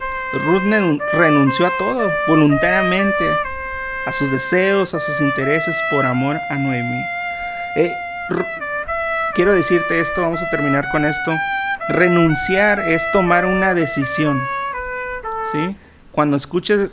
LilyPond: \new Staff \with { instrumentName = "trumpet" } { \time 4/4 \tempo 4 = 122 c''2 d''4 c''4 | d''4 dis''4 d''4 c''4~ | c''2 d''4 e''4~ | e''8 f''2.~ f''8~ |
f''4 e''8 d''8 e''4 d''4~ | d''4 e''4 fis''4 g''4 | e''4 fis''4 e''4 d''4 | e''8 d''8 cis''4 b'4 a'4 | }